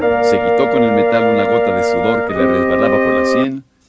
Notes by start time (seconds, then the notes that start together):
0.00 A#3 A#4 D5 F5
2.28 G4 C5 D#5
2.37 C4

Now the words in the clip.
se quitó con el metal una gota de sudor que le resbalaba por la sien